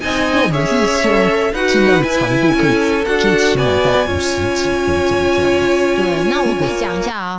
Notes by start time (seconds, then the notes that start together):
0.00 C4 D#4 D#5 G#5
0.51 C#4 G#4 C#5 E5
1.03 A4
1.52 D#4 F#4 B4 F#5
2.00 E4 G#5
2.53 C#4 A4
3.05 D4 F#4 F#5
3.57 B3 D5 G#5
4.05 C#4 F4 C#5
6.62 A#3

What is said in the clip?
因为我们是希望尽量长度可以。就起码到五十几分钟这样子。对，那我可以讲一下啊。